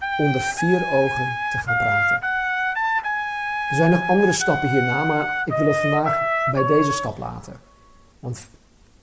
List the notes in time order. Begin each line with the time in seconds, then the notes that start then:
0.00 G5
0.56 G#5
1.66 F5
2.21 F#5
2.75 A5
3.03 G#5
4.39 F#5
5.49 D#5
6.04 E5
6.56 C#5